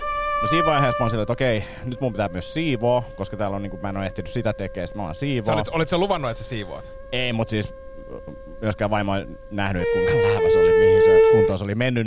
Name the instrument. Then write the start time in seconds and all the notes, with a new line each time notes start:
viola
0.00 D5
1.14 C5
9.79 A#4
10.36 A4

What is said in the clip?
No siinä vaiheessa mä oon silleen, että okei, nyt mun pitää myös siivoa, koska täällä on, niin kuin, mä en ole ehtinyt sitä tekemään, sit mä Sä siivoa. olit, olit sä luvannut, että sä siivoat? Ei, mutta siis myöskään vaimo ei nähnyt, että kuinka läävä se oli, mihin se kuntoon se oli mennyt